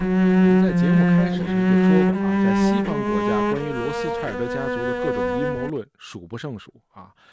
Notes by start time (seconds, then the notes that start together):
0.00 F#3
0.68 F3
1.46 F#3
2.13 G3
2.87 G#3
3.56 A#3
4.29 B3